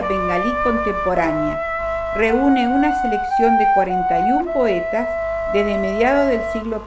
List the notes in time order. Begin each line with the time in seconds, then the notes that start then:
0.01 D5
1.13 E5
2.26 F#5
3.30 G5
3.87 F#5
4.45 E5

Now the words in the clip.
bengalí contemporánea. Reúne una selección de 41 poetas desde mediados del siglo